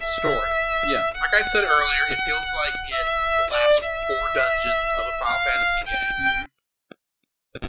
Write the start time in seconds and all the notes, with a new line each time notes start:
0.00 E5
1.14 F#5
2.91 E5
3.50 D5
3.81 E5
5.24 F5
5.85 G5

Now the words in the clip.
story. Yeah. Like I said earlier, it feels like it's the last four dungeons of a Final Fantasy game. Mm-hmm.